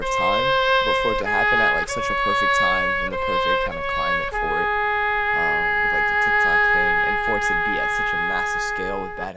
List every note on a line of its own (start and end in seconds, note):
0.01 1.24 C5
1.24 1.86 G#4
1.88 3.11 C#5
3.11 3.70 C5
3.70 4.32 C#5
4.32 9.26 G#4